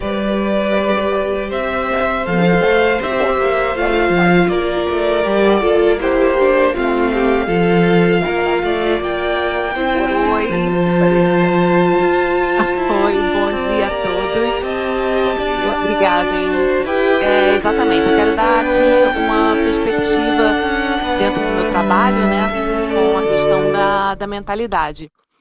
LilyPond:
<<
  \new Staff \with { instrumentName = "violin" } { \time 4/4 \tempo 4 = 80 d''2 e''4 f''4 | e''4 f''4 d''2 | c''4 f''2. | g''2 a''2~ |
a''2~ a''8 ais''4 a''8~ | a''2~ a''8 g''4 fis''8~ | fis''8 g''2 fis''4.~ | fis''4 e''4. d''4. | }
  \new Staff \with { instrumentName = "violin" } { \time 4/4 b'2 c''2~ | c''2 ais'4. a'8 | g'4 f'8 g'8 a'4 ais'8 d''8~ | d''4 c''2.~ |
c''4. d''2 dis''8~ | dis''8 d''4. c''8 b'4 a'8~ | a'8 b'4 a'2~ a'8 | b'2 a'2 | }
  \new Staff \with { instrumentName = "viola" } { \time 4/4 g'2. a'4 | g'4 f'2 g'8 f'8 | e'8 d'8 c'4 f'2~ | f'4 e'4 f'2~ |
f'2~ f'8 g'4.~ | g'4. fis'4 g'8 fis'8 e'8~ | e'8 d'4 e'4 d'4.~ | d'2 cis'4 fis'4 | }
  \new Staff \with { instrumentName = "cello" } { \time 4/4 g2 c'4 f8 a8 | c'8 ais8 a8 f8 ais8 a8 g8 ais8~ | ais4 a4 f4 ais8 a8 | ais4 c'4 f2 |
f'4 e'8 d'8 c'8 ais4 c'8~ | c'8 d'2 e'8 d'8 cis'8~ | cis'8 b4 cis'4 d'4 cis'8 | b8 a8 g4 a4 d4 | }
>>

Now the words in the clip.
é, do que você vai querer fazer, né? Muito bom, muito bom, Ciro. Valeu demais, hein, pelas dicas. A Renata, oi Renata, tudo bom? Você queria dar uma palavra com a gente? Acho que você tem boas oi. dicas aí pela sua experiência. Oi, bom dia a todos. Bom dia. Obrigada, Henrique. É, exatamente. Eu quero dar aqui uma perspectiva dentro do meu trabalho, né, com a questão da, da mentalidade.